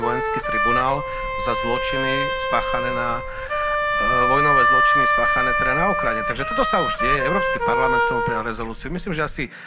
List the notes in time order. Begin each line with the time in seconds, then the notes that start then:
0.00 A4
0.42 D5
0.85 C5
3.49 D5
6.38 D#5
6.97 D5
7.18 C5
7.59 A#4